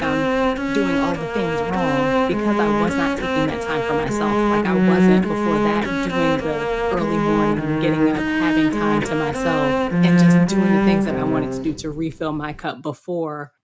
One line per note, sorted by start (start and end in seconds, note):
0.00 0.56 C4
0.56 1.14 C#4
1.15 1.73 A#3
1.74 2.31 C4
2.31 2.88 G#3
2.88 3.17 C#4
3.21 3.49 C4
3.49 4.07 A#3
4.07 4.64 G#3
4.64 5.23 F#3
5.23 5.82 G#3
5.85 6.10 C#4
6.10 6.39 C4
6.39 6.97 A#3
6.98 7.56 G#3
7.57 8.15 D#3
8.17 8.72 D#4
8.72 9.01 G#3
9.04 9.33 A#3
9.33 9.91 C4
9.91 10.47 F3
10.47 11.05 G3
11.06 11.64 C3